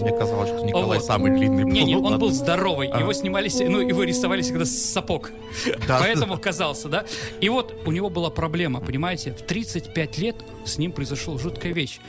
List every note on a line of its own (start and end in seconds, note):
0.00 1.18 A#3
1.18 2.36 C4
2.36 3.53 C#4
3.53 4.68 B3
4.68 11.73 A3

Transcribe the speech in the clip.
Мне казалось, что Николай Вот. самый длинный был. Не, не, он ладно. был здоровый. Ага. Его снимали, с- ну, его рисовали всегда с сапог. Да. Поэтому казался, да. И вот у него была проблема, понимаете, в 35 лет с ним произошел жуткая вещь.